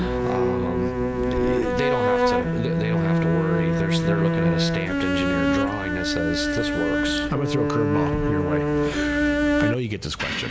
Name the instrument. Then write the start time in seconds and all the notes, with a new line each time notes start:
cello
0.00 B2
1.62 B3
2.43 E3
4.87 C#4
5.68 D4
7.30 D3
8.93 D4